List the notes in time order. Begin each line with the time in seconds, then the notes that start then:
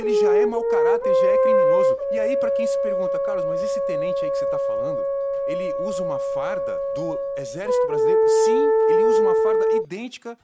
0.00 G#4
0.53 A#4
1.01 C5
1.98 C#5
7.65 B4
7.88 A4